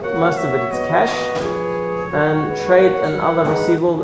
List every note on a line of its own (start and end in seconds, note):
0.00 0.70 A#3
0.00 1.40 F#4
0.00 1.03 C#5
0.00 0.37 F#5
0.37 0.71 E5
0.71 1.40 B3
0.71 1.40 D#5
1.07 2.10 B4
1.40 2.09 F3
1.40 2.09 G#4
1.40 2.77 C#5
2.10 2.43 F#3
2.10 3.13 F#4
2.10 2.46 A#4
2.43 2.77 G#3
2.43 2.78 B4
2.77 3.11 A#3
2.77 3.13 C#5
2.77 3.78 F#5
3.11 3.45 F#3
3.11 3.47 E4
3.11 3.44 A#4
3.44 3.78 G#3
3.44 3.78 D#4
3.44 3.78 B4